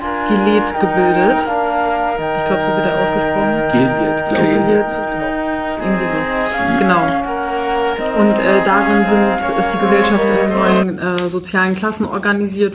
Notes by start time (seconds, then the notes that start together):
0.00 D4 F4 A#4 G#5
0.73 D#4 G5
1.46 A#3 D4 F5
2.17 D#3 D#4 G5
5.07 D#4
5.77 C4 G#4 D#5
6.51 C#4 F5
7.22 A#3 A#4 F#5
7.97 C4 D#4 D#5
8.36 G#4
8.67 C#4 F5
9.03 C4 D#4
9.39 A#3 C#4 C#5
9.76 G#3 C4
10.12 G3 A#3 D#5
10.48 A3 C4 C5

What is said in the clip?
Gilead gebildet. Ich glaube, so wird er ausgesprochen. Gilead, glaube ich. Gilead, genau. Irgendwie so. Genau. Und äh, darin sind, ist die Gesellschaft in neuen äh, sozialen Klassen organisiert.